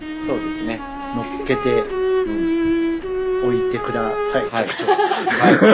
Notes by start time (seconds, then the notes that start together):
0.01 D#4
0.76 C#4
1.49 G#4
1.90 F#4
2.25 E4
3.02 F#4
3.75 G#4